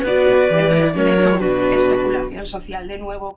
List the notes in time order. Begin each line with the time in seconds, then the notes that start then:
0.00 B3 F#4 B4 D5
0.50 E3 G4
0.74 E4
0.93 F#3 C#4 A#4 C#5
1.17 D4
1.32 E4
1.39 B2 D4 F#4 B4